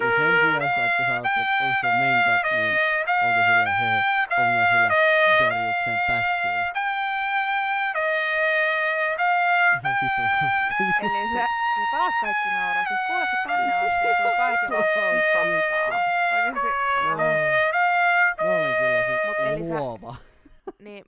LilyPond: \new Staff \with { instrumentName = "trumpet" } { \time 4/4 \tempo 4 = 98 ais'4 f''4 g''4 f''4 | dis''4 f''4 g''4 f''4 | dis''4 f''2 g''4~ | g''4 dis''2 f''4 |
g''4. gis''8 ais''2 | gis''4 fis''4 f''2 | dis''2 f''4 cis''4 | dis''4 f''4 dis''2 | }